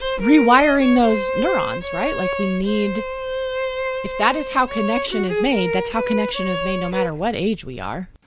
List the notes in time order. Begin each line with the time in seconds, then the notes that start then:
0.00 C5
0.19 A#4
0.57 D#5
0.80 C#5
1.02 C5
1.81 C#5
2.65 C5
4.67 C#5
5.11 F#4
5.28 G#4
5.50 A#4
5.92 B4
6.33 C#5
6.91 B4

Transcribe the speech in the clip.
rewiring those neurons, right? Like we need if that is how connection is made, that's how connection is made no matter what age we are.